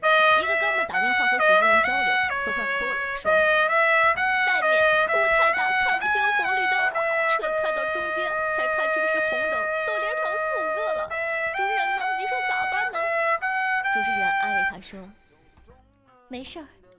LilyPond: \new Staff \with { instrumentName = "trumpet" } { \time 4/4 \tempo 4 = 130 dis''4 e''4 fis''4 dis''8 e''8 | fis''4 cis''2 dis''4 | e''4 fis''4 dis''4 e''4 | fis''4 gis''4 fis''4 e''4 |
dis''1~ | dis''1 | e''4 g''4 fis''2 | e''4 fis''4 g''2 | }